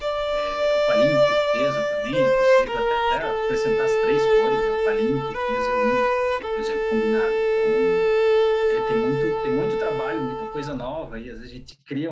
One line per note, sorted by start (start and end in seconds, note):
0.00 2.12 D5
2.12 2.66 C5
2.67 3.20 A#4
3.21 5.33 A4
5.33 6.40 B4
6.41 10.70 A4